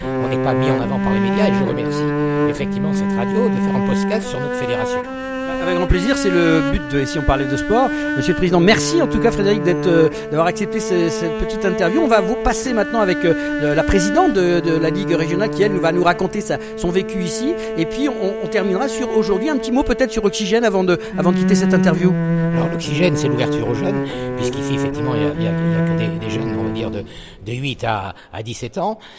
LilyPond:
\new Staff \with { instrumentName = "cello" } { \time 4/4 \tempo 4 = 71 c4 g4 d4 g4~ | g4 b4 c'4 cis'4 | d'2 d2 | a2. d'4~ |
d'4 d2 a4~ | a1~ | a4 fis4 e4 d4 | cis8 b,8 cis8 d8 e4 a,4 | }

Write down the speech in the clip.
on n'est pas mis en avant par les médias et je remercie effectivement cette radio de faire un podcast sur notre fédération. Bah, avec grand plaisir, c'est le but de si on parlait de sport. Monsieur le Président, merci en tout cas Frédéric d'être euh, d'avoir accepté cette petite interview. On va vous passer maintenant avec euh, la présidente de, de, la Ligue régionale qui elle nous va nous raconter sa, son vécu ici. Et puis on, on terminera sur aujourd'hui un petit mot peut-être sur Oxygène avant de avant de quitter cette interview. Alors l'oxygène, c'est l'ouverture aux jeunes, puisqu'ici, effectivement, il y a, y a, que des, jeunes, on va dire, de, de 8 à, à 17 ans,